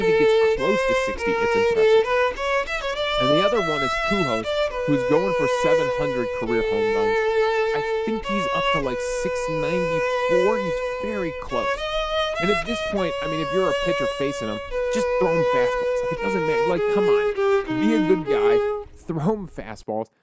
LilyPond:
\new Staff \with { instrumentName = "violin" } { \time 4/4 \tempo 4 = 102 a'4 c''4 ais'4 a'8 b'8 | cis''8 e''16 cis''16 d''4 e''4. d''8 | b'2. a'4~ | a'2 cis''4 b'4~ |
b'2.~ b'8 cis''8 | dis''4 e''8 dis''8 cis''2~ | cis''4 b'2~ b'8 ais'8~ | ais'8 gis'4 g'8 dis'4 gis'4 | }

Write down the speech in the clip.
if he gets close to 60, it's impressive. And the other one is Pujols, who's going for 700 career home runs. I think he's up to like 694. He's very close. And at this point, I mean, if you're a pitcher facing him, just throw him fastballs. Like, it doesn't matter. Like, come on. Be a good guy. Throw him fastballs.